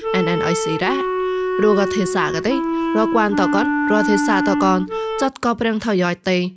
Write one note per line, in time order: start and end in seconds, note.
0.00 0.81 A4
0.81 2.43 F#4
2.47 3.27 E4
3.27 4.87 D4
4.87 5.27 A4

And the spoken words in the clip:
NNIC ដែរ រូក៏ទេសាក៏ទេរកួនតកនរទេសាតកនចាត់ក៏ប្រឹងថយឲ្យទេ